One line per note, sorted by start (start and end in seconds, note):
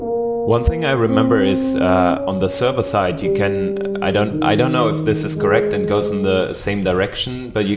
0.00 1.07 A#3
1.08 2.13 C4
2.13 3.20 C#4
3.21 4.29 G3
4.30 5.35 D#3
5.35 6.42 G#3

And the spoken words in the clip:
One thing I remember is uh, on the server side, you can. I don't. I don't know if this is correct and goes in the same direction, but you